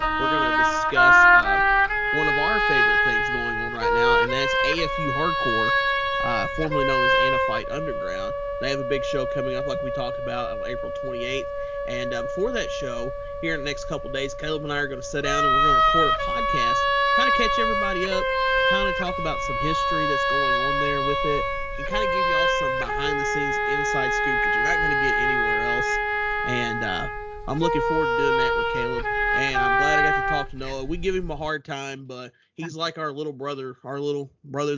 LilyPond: \new Staff \with { instrumentName = "oboe" } { \time 4/4 \tempo 4 = 63 dis'4 f'8 g'8 gis'2 | ais'8 c''8 cis''2 c''4 | cis''1~ | cis''1 |
dis''4 cis''2 c''4 | cis''2. c''4 | gis'1~ | gis'4 ais'4. gis'8 g'4 | }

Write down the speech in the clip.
we're going to discuss uh, one of our favorite things going on right now, and that's AFU Hardcore, uh, formerly known as Anafight Underground. They have a big show coming up, like we talked about on April 28th. And uh, before that show, here in the next couple days, Caleb and I are going to sit down and we're going to record a podcast, kind of catch everybody up, kind of talk about some history that's going on there with it, can kind of give y'all some behind the scenes inside scoop that you're not going to get anywhere else. And uh, I'm looking forward to doing that with Caleb. And I'm glad I got to talk to Noah. We give him a hard time, but he's like our little brother, our little brother